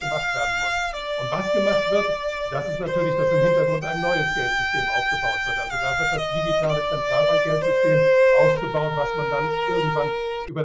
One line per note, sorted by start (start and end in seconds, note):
0.00 0.93 F5
0.93 2.83 D5
2.86 3.81 C5
3.81 5.69 G5
5.69 6.17 F5
6.17 6.65 D#5
6.69 7.61 D5
7.61 8.56 C5
8.56 10.47 A#4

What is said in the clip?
gemacht werden muss. Und was gemacht wird, das ist natürlich, dass im Hintergrund ein neues Geldsystem aufgebaut wird. Also da wird das digitale Zentralbankgeldsystem aufgebaut, was man dann irgendwann über